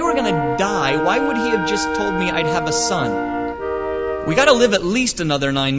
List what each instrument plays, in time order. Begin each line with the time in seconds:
0.00 bassoon A#3, clarinet D4, oboe A#4, flute F5
0.62 bassoon D#3, clarinet D#4, flute G5
2.37 bassoon A#3, flute F5
2.95 bassoon A#2, clarinet D4
3.57 bassoon D#3, clarinet G4, flute D#5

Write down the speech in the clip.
were going to die, why would he have just told me I'd have a son? We got to live at least another nine